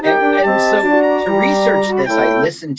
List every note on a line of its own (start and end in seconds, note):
0.00 0.21 D#4
0.00 0.82 G4
0.00 0.43 A#4
0.00 0.43 G5
0.21 0.41 D4
0.43 0.82 C4
0.43 0.84 D#5
0.43 1.02 A5
0.82 1.23 D4
0.82 1.26 F#4
0.82 2.06 D5
1.02 1.94 A#5
1.25 2.07 G3
1.25 1.85 G4
1.85 2.04 F#4
1.96 2.05 B5
2.04 2.49 A3
2.04 2.46 E4
2.04 2.47 C#5
2.04 2.46 G5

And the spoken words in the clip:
and and so to research this, I listened